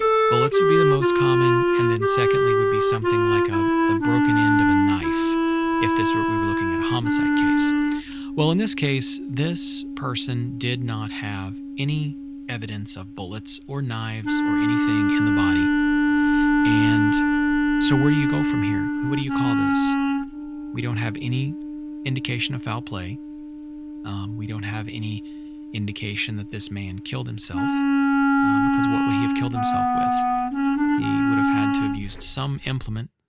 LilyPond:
\new Staff \with { instrumentName = "clarinet" } { \time 4/4 \tempo 4 = 60 a'8 g'8 f'4 g'4 f'8 e'8 | d'4 e'2 d'4 | cis'1~ | cis'2~ cis'16 d'4.~ d'16~ |
d'2.~ d'16 cis'8.~ | cis'16 d'2.~ d'8.~ | d'2.~ d'8 cis'8~ | cis'4. b4 cis'16 d'16 cis'4 | }